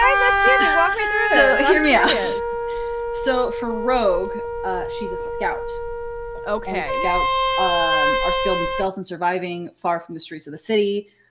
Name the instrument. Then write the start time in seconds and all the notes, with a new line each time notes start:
oboe
0.00 G4
0.97 G#4
1.95 A#4
6.86 C5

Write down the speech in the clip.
let's hear me. Walk me through this. So I'm hear me curious. out. So for Rogue, uh, she's a scout. And Okay. scouts um, are skilled in stealth and surviving far from the streets of the city.